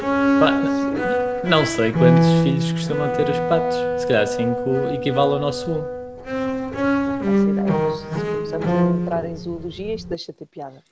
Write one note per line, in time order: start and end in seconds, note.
0.00 0.96 C#4
0.97 1.45 B3
1.45 1.93 E4
1.94 2.89 E3
2.89 6.25 B3
6.25 6.73 C4
6.73 7.20 C#4
7.20 7.68 G3
7.69 8.15 D#3
8.15 8.63 G#3
8.65 9.13 F3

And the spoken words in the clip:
Pá, não sei quantos filhos costumam ter os patos. Se calhar cinco equivale ao nosso um. Não faço ideia, mas se começamos a entrar em zoologia, isto deixa ter piada.